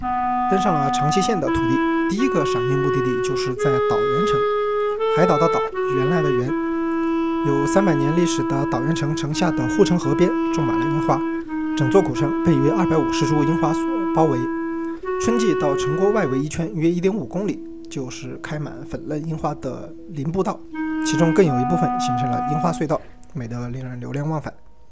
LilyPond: \new Staff \with { instrumentName = "clarinet" } { \time 4/4 \tempo 4 = 84 b2 e'4 fis'4~ | fis'4 gis'2 a'4 | fis'4 e'2.~ | e'4 dis'4 e'2 |
dis'4 e'2.~ | e'4 fis'2 e'4~ | e'1~ | e'4 dis'4 b2 | }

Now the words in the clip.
登上了长崎县的土地，第一个赏樱目的地就是在岛原城。海岛的岛，原来的原，有三百年历史的岛原城城下的护城河边种满了樱花，整座古城被约二百五十株樱花所包围。春季到城郭外围一圈约一点五公里，就是开满粉嫩樱花的林步道，其中更有一部分形成了樱花隧道，美得令人流连忘返。